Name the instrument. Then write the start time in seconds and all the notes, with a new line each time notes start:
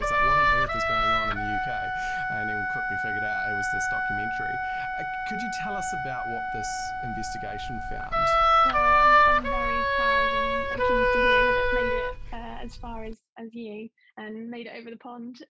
oboe
0.00 D5
0.67 E5
1.35 F#5
8.11 E5
8.73 D5
9.43 C#5
10.78 B4